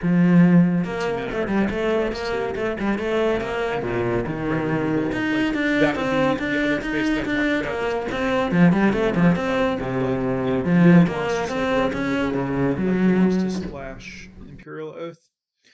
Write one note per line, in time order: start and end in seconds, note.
0.02 0.84 F3
0.84 1.27 A#3
1.31 1.47 A3
1.47 1.68 G3
1.70 2.12 A3
2.12 2.54 A#3
2.55 2.76 A3
2.80 2.98 G3
2.98 3.40 A3
3.40 3.82 A#3
3.82 4.25 A#2
4.26 5.11 D#3
5.12 5.53 D#4
5.53 5.95 D4
5.95 6.37 C4
6.38 6.81 D4
6.81 7.24 D#4
7.25 7.63 D4
7.63 8.06 A#3
8.11 8.51 C4
8.51 8.72 F3
8.72 8.92 G3
8.92 9.14 A3
9.15 9.35 F3
9.35 9.78 C4
9.80 10.64 C3
10.64 11.07 F3
11.07 11.49 A#3
11.49 11.91 C4
11.92 12.33 C#4
12.33 12.76 C#3
12.77 13.62 F#3